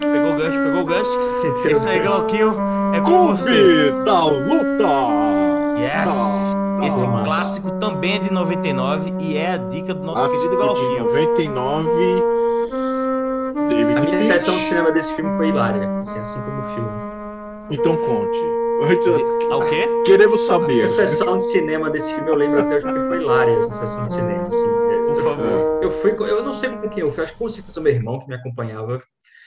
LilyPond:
\new Staff \with { instrumentName = "bassoon" } { \time 4/4 \tempo 4 = 71 d'8 cis'8 b4 a4 g4 | c'4 cis'4 d'4 g4~ | g4 fis2. | b4 ais8 gis8 ais4 c'4 |
d'4 dis'4 g4 gis4~ | gis4 ais2.~ | ais2 dis'8 d'8 c'8 ais8 | gis8 f8 ais4 dis4 gis4 | }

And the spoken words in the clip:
Pegou o gancho, pegou o gancho. Sentiram Isso aí, gancho. Glauquinho, é com você. Clube da Luta! Yes! Esse clássico também é de 99 e é a dica do nosso Clássico querido de Glauquinho. 99. David A minha Finch. sessão de cinema desse filme foi hilária, assim, assim como o filme. Então conte. Antes, De- Ao quê? queremos A saber. sessão de cinema desse filme eu lembro até hoje porque foi hilária essa sessão de cinema, assim. Por favor. Eu fui, com- eu não sei com quem eu fui, acho que com certeza meu irmão que me acompanhava.